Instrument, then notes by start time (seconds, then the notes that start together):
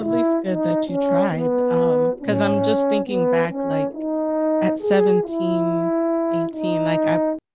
horn
0.00 E4
0.45 D#4
0.87 C#4
1.30 B3
2.20 C#4
3.06 B3
3.48 C#4
3.94 D#4
4.80 G#4
5.23 E4
6.51 D#4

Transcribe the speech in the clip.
at least good that you tried um because yeah. i'm just thinking back like at 17, 18, like I